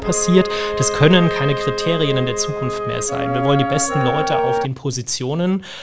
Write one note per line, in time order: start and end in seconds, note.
0.00 3.07 G#3
0.00 3.85 G#4
0.00 3.07 C5
0.00 3.05 D#5
3.06 3.87 C#4
3.06 4.65 C#5
3.06 3.87 F5
3.86 4.27 C4
3.86 4.65 A#4
3.86 4.65 G5
4.28 4.65 A#3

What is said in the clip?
passiert. Das können keine Kriterien in der Zukunft mehr sein. Wir wollen die besten Leute auf den Positionen